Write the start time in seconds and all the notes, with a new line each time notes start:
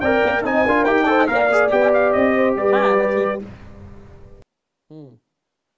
0.00 C4 A#4 D5 G5
0.23 A#3
0.44 C4 D#4 D#5 G#5
0.65 D4 F4 A#4
0.84 D#4 G4 G5
1.06 A4 C5
1.27 A#3 A#4 D5 F5
1.51 G#4
1.70 B3 G4 G5
1.93 F5
2.12 C4 D#5
2.35 C5
2.56 G3 B4 D5